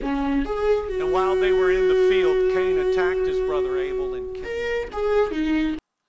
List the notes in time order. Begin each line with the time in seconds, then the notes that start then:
0.02 C#4
0.45 G#4
0.88 F#4
4.44 A#4
4.92 G#4
5.31 D#4